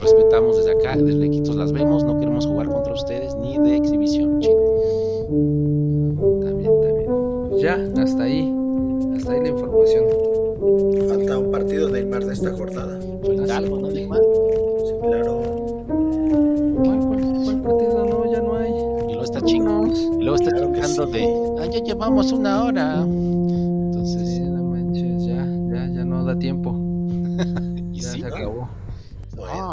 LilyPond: \new Staff \with { instrumentName = "tuba" } { \time 4/4 \tempo 4 = 68 a4 d4 d'4 cis'4 | d'4 a4 d4 g8 a8 | b8 g8 c'4. b8 a4 | g2 fis4 g4 |
a4 ais4 dis'8 d'8 c'4 | ais2 e'4 f'4 | ais4 c'4 f2~ | f1 | }